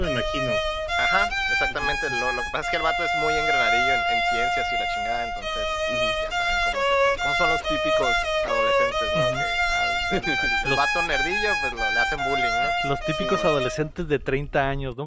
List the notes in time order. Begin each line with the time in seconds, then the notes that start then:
0.03 D#5
0.88 F5
1.30 G5
1.77 G#5
2.61 F5
5.41 D#5
6.30 F5
6.73 C#5
7.17 F5
7.64 D#5
8.02 F5
8.23 D#5
8.48 C#5
8.91 D#5
9.35 F5
10.22 G5
10.65 G#5
11.11 G5
11.29 G#5
11.76 G5
12.17 F5
13.00 D#5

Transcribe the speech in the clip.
Me imagino. Ajá, exactamente. pues Lo, lo que pasa es que el vato es muy engranadillo en, en ciencias y la chingada, entonces pues, ya saben cómo es eso. Cómo son los típicos adolescentes, ¿no? Que el, el Los- vato nerdillo, pues lo, le hacen bullying, ¿no? Los típicos adolescentes de 30 años, ¿no?